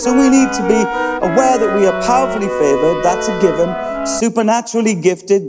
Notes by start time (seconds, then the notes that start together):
0.00 A#3 C#4 C#5 F#5
0.32 G#3 B4
0.59 A#3 A#4
0.91 B3 D#4
1.18 C#4 E4 G#4 E5
1.49 G#4 B4 D#5
1.78 F#3 F#4 E5
2.12 A#4
2.40 B3 B4 D#5
3.02 A3
3.60 G#3 B3 E5
3.90 C#4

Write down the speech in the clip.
So we need to be aware that we are powerfully favored. That's a given. Supernaturally gifted.